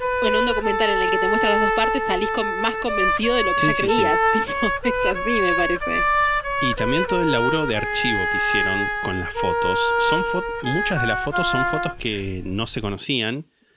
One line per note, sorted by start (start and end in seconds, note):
0.00 0.62 B4
0.62 2.87 A4
2.87 3.19 D5
3.22 3.87 C#5
3.87 4.46 A4
4.46 4.79 C#5
4.83 5.14 B4
5.14 5.78 C#5
5.80 6.43 D5
6.43 6.75 C#5
6.77 7.07 B4
7.07 7.72 A#4
7.73 9.35 G#4
9.35 10.63 A#4
10.63 10.94 G#4
10.94 11.27 F#4
11.31 11.96 F4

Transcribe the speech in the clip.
en un documental en el que te muestra las dos partes salís con- más convencido de lo que Sí, ya sí, creías. Tipo, es así, me parece. Y también todo el laburo de archivo que hicieron con las fotos. Son fo- muchas de las fotos son fotos que no se conocían